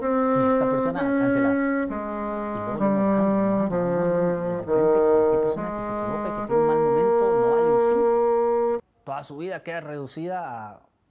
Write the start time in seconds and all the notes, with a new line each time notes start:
0.00 C4
0.94 C#4
1.89 G#3
2.78 G3
3.69 F3
4.66 D#3
5.56 G#3
6.48 A#3